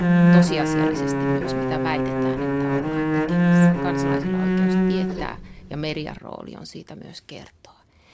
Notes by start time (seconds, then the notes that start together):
0.00 F3
0.46 D#3
0.94 C#3
1.43 C3
2.37 C#3
2.82 D#3
3.29 F3
3.75 C#3
4.23 F#3